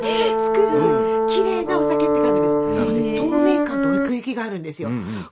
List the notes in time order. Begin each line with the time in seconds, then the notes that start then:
0.00 A3
1.64 D3
3.29 D4
3.68 C#4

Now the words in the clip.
作るうん。綺麗なお酒って感じです、なるほど。ね透明感と奥行きがあるんですよ、うんうん。